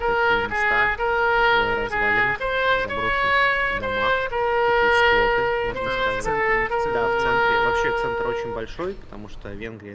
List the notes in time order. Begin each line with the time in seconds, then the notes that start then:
0.00 A#4
0.50 G#4
0.98 A#4
1.90 G#4
2.40 C5
2.88 C#5
3.81 C5
4.31 A#4
5.74 C5
6.24 A4
6.69 A#4